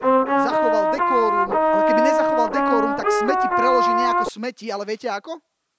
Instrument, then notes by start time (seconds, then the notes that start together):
trombone
0.02 C4
0.26 C#4
0.50 D#4
0.97 F4
1.52 D#4
2.51 C#4
3.03 G#4
3.27 F#4
3.51 F4